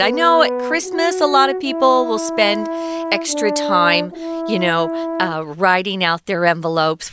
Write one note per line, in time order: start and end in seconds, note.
0.00 0.81 B3
0.82 1.64 F#4
1.64 3.27 E4
3.27 4.09 D4
4.11 5.34 E4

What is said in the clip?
I know at Christmas a lot of people will spend extra time, you know, uh, writing out their envelopes.